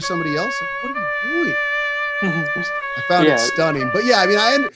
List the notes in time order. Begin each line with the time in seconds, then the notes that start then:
0.02 C#5
0.94 D5
2.81 C#5
3.78 D5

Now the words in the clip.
somebody else. Like, what are you doing? Like, I, mm-hmm. I found yeah. it stunning. But yeah, I mean, I